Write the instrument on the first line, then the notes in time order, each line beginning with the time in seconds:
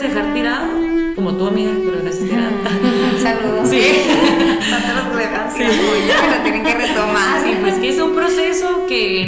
viola
0.01 D4
0.59 E4
1.15 F#4
2.30 G4
3.47 F#4
4.03 E4
4.65 D4
6.92 F#4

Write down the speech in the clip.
a dejar tirado, como tu amiga, que lo dejaste tirado. Saludos. Sí. no te lo dejas sí. que lo tienen que retomar. Sí, pues que es un proceso que